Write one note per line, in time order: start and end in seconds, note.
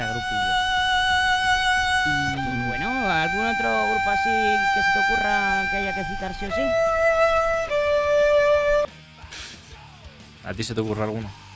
0.00 2.35 F#5
2.36 6.48 G5
6.50 7.67 E5
7.69 8.85 D5